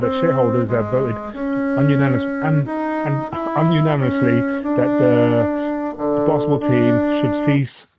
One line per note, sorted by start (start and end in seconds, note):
0.00 0.66 C4
0.67 1.33 G#3
1.33 2.65 C#4
2.65 3.31 D#4
3.31 3.97 E4
3.98 4.62 C#4
4.62 5.94 D4
5.97 6.59 D3
6.59 7.58 D4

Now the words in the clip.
that shareholders have voted unanimous and, and ununanimously that the, the basketball team should cease